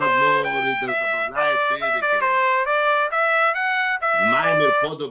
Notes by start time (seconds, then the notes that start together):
0.00 C5
0.44 G5
0.87 E5
1.35 D5
1.80 E5
2.01 D5
2.21 C5
2.65 D5
3.11 E5
3.54 F#5
4.01 E5
4.42 D5